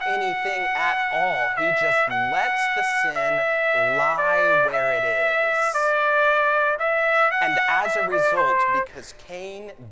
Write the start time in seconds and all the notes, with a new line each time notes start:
0.00 F#5
1.56 E5
2.09 F#5
3.14 E5
4.17 D5
4.72 E5
5.73 D5
6.79 E5
7.31 F#5
7.83 E5
8.11 D5
8.36 C5